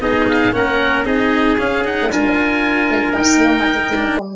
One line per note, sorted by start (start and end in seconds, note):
0.00 0.53 B3
0.00 0.52 D#4
0.00 0.55 G#4
0.00 0.27 D#5
0.28 0.54 F5
0.52 1.04 A#3
0.52 1.04 C#4
0.52 1.06 A#4
0.52 1.05 F#5
1.04 1.57 C4
1.04 1.57 D#4
1.04 2.11 G#4
1.04 1.57 D#5
1.58 1.84 C#4
1.58 2.11 C#4
1.58 1.85 F5
1.84 2.10 D#4
1.84 2.11 F#5
2.11 3.16 D4
2.11 3.13 F4
2.11 4.19 A#4
2.11 3.17 G#5
3.13 3.92 D#4
3.13 4.19 D#4
3.13 4.19 G5
3.95 4.19 D4